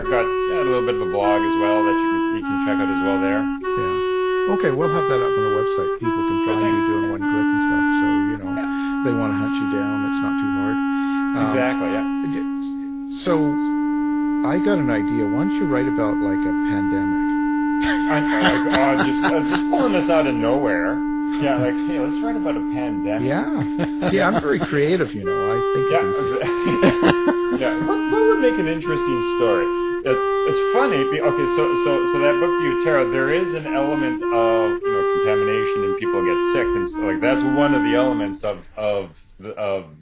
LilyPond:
\new Staff \with { instrumentName = "clarinet" } { \time 4/4 \tempo 4 = 50 fis'4 e'4 cis'4 fis'4 | g'4 e'4 d'4 cis'4~ | cis'2. d'4~ | d'1~ |
d'1~ | d'4 g'4 f'4 dis'4 | f'4 g'4 f'2 | dis'8 f'8 g'4 f'8. dis'16 d'4 | }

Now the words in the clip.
I've got yeah, a little bit of a blog as well that you can you can check out as well there. Yeah. Okay, we'll have that up on our website. People can find you doing one click and stuff. So you know, Yeah. they want to hunt you down. It's not too hard. Um, exactly. Yeah. So, I got an idea. Why don't you write about like a pandemic? I, like, oh, just uh, just pulling this out of nowhere. Yeah, like hey, let's write about a pandemic. Yeah. See, I'm very creative. You know, I think Yeah, of these. exa- yeah. What, what would make an interesting story? It, it's funny. Okay, so so so that book, Duatero, there is an element of you know contamination and people get sick and like that's one of the elements of of the of